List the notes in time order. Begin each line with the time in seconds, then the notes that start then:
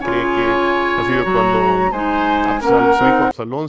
0.00 C#3 F4 C#5 G#5
1.22 F#3 F#4 A#5
1.91 G#3 D#4 C5 G#5
2.60 A#3 C#4 A#4 F#5
2.98 C4 D#4